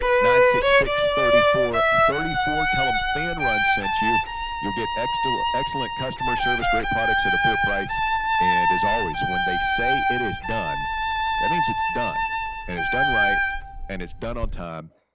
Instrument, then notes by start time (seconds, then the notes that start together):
violin
0.01 B4
0.61 C#5
0.85 D5
1.73 E5
2.12 F#5
3.39 G5
3.82 A5
4.25 A#5
6.19 A5
6.38 G5
6.61 F5
6.83 G5
7.88 A5
9.13 G5
10.43 A5
12.76 G5